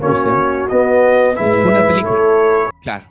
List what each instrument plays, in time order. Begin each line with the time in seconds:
0.00 tuba A#3, trombone C#4, horn F#4, trumpet C#5
0.68 tuba B3, trombone B3, trumpet D#5
1.35 tuba G#3, trombone E4, horn B4, trumpet E5
2.01 tuba A3, horn A4, trumpet C#5